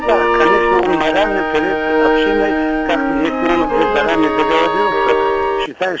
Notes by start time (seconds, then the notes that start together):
0.00 A#3 F4 D5 A#5
0.83 D#4 A#4 G5
1.66 D#3
2.48 D#4
2.87 C#4
3.26 C4 D#5 G#5
3.68 A#3 G#4 C5
3.87 G#3
4.07 D#4 C#5 A#5
4.89 D#3 G4